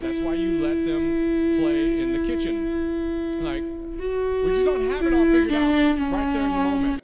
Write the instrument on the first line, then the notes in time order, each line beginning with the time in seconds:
viola
0.02 E4
3.99 F#4
5.00 E4
5.49 D4
5.97 C#4